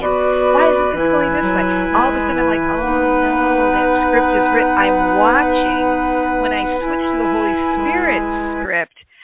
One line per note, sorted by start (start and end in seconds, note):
0.00 0.93 B3
0.00 0.94 F#4
0.00 8.66 B4
0.00 0.95 D5
0.93 1.40 E3
0.93 2.81 E4
0.93 2.79 G#5
1.42 1.88 F#3
1.91 2.32 G#3
2.32 2.79 E3
2.79 6.83 B3
2.79 6.79 D#4
2.79 6.78 F#5
6.79 8.66 E4
6.79 7.76 E4
6.79 8.66 G#5
7.76 8.66 G#3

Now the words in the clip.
And why isn't this going this way? Mhm. All of a sudden I'm like, oh no, that script is written. I'm watching. When I switch to the Holy Spirit script,